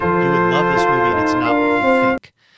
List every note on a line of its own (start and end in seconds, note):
0.00 0.75 F3
0.00 2.17 F4
0.00 1.44 A4
0.00 1.43 C5
0.75 1.11 F4
1.11 1.45 D#4
1.44 1.81 D4
1.44 1.82 A#4
1.44 2.17 F5
1.81 2.18 C4
1.81 2.18 C5